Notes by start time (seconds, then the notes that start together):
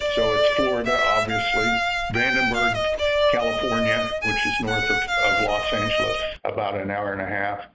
0.00 D5
0.85 E5
1.28 F5
2.13 G5
2.54 F5
2.73 D#5
2.98 D5
3.39 D#5
4.21 G#5
4.67 F#5
5.07 F5
5.48 D#5